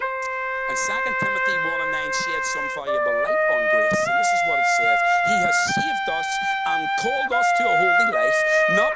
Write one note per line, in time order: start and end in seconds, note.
0.00 2.82 C5
2.86 3.26 D5
3.26 4.05 D#5
4.05 5.67 F5
5.68 7.30 G5
7.31 8.12 F5
8.12 8.93 D#5